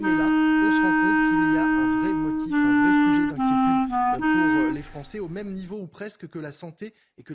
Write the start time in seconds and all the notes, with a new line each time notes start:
0.00 D#4
2.48 D4
3.35 C4
3.88 B3
4.18 D#4